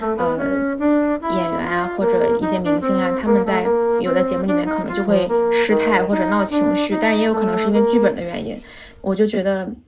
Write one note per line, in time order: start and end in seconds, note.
0.00 0.16 A3
0.16 0.36 B3
0.36 0.77 C#4
0.79 1.20 D4
1.21 1.62 E4
1.64 2.00 F4
2.00 2.40 A#3
2.40 2.60 D#4
2.64 2.80 D4
2.80 3.21 C4
3.26 3.45 A#3
3.45 3.63 A3
3.63 4.03 A#3
4.03 4.44 C4
4.47 4.65 D4
4.65 4.85 D#4
4.88 5.07 F4
5.07 5.27 F3
5.27 5.68 A#3
5.68 6.08 D#3
6.12 6.50 D#4
6.50 6.90 D4
6.90 7.30 D#4
7.32 7.72 A3
7.73 8.13 A#3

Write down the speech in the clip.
呃演员啊，或者一些明星啊，他们在有的节目里面可能就会失态或者闹情绪，但是也有可能是因为剧本的原因。我就觉得，